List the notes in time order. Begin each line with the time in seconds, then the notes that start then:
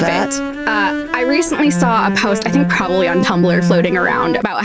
0.00 C#4
0.54 D4
1.07 E4
1.53 F4
1.65 F3
1.93 G3
2.21 A3
2.45 F3
2.78 C4
3.32 F3
3.87 B3